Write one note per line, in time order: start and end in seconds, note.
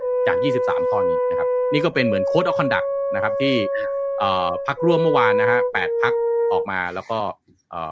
0.00 1.90 B4
1.93 4.77 C#5
4.77 5.72 B4
5.73 6.67 A#4